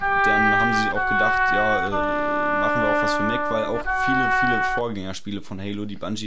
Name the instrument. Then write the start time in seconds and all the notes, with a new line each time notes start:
oboe
0.00 G4
0.94 F#4
1.90 D4
3.84 F#4